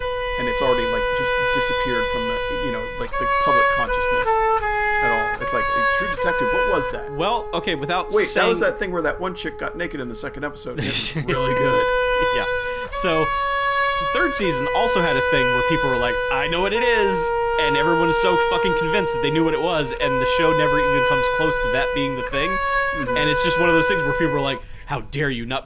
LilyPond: \new Staff \with { instrumentName = "oboe" } { \time 4/4 \tempo 4 = 78 b'1 | cis''4 b'8 a'8 gis'4 cis''4 | b'4 gis'2.~ | gis'2~ gis'8. b'4~ b'16~ |
b'8. cis''2 b'4~ b'16~ | b'4.~ b'16 ais'2~ ais'16~ | ais'2 b'2~ | b'4 cis''4 b'2 | }